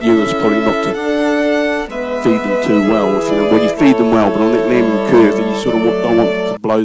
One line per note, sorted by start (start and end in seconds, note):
0.00 0.95 C#4
0.00 0.95 E4
0.00 1.89 A4
0.00 0.93 E5
0.93 1.88 D4
0.93 1.87 F#5
1.88 2.82 G#3
1.88 2.81 B3
1.88 2.82 B4
1.88 3.29 E5
2.81 3.76 E3
2.81 5.62 E4
2.81 3.76 G#4
3.29 3.75 D5
3.76 4.69 A3
3.76 6.57 A4
3.76 5.64 C#5
4.70 5.64 G3
5.64 6.57 F#3
5.64 6.57 A3
5.64 6.57 D5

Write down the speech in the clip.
ewe is probably not to feed them too well. If you know, well, you feed them well, but on that lambing curve, you sort of don't want to blow